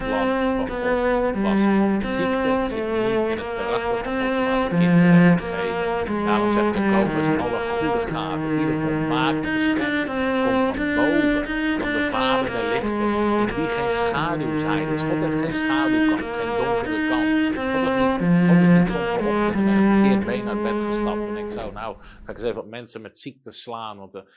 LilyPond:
\new Staff \with { instrumentName = "cello" } { \time 4/4 \tempo 4 = 89 c'4 b4 g4 c'4 | a4 ais4 c'4 f4 | ais4 gis4 g8 dis8 ais4 | dis2 dis'8 d'8 c'4 |
d'4 dis'8 d'8 c'8 ais8 gis4 | ais4 dis2 dis'4 | ais4 dis'4 c'4 f4 | ais8 gis8 g4 gis2 | }